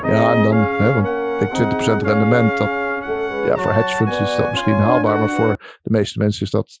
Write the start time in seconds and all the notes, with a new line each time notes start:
0.00 C4 D#4 G#4 D#5
0.49 C#4 F5
1.01 A#3 A#4 F#5
1.51 C4 D#4 G#4
2.01 C#4 F5
3.01 A3 A4 F#5
3.29 G#3 B4
3.53 F#3 F#4 C#5 A5
4.05 B3 D5 G#5
4.53 C#4 F4 C#5
4.85 D4
5.03 F#4 A4 F#5
5.32 B4